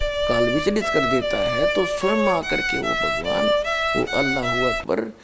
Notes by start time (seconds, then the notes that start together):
0.00 D5
0.81 E5
1.21 D5
2.01 C#5
2.43 F#5
2.82 E5
3.24 D5
3.64 E5
4.06 F#5
4.42 E5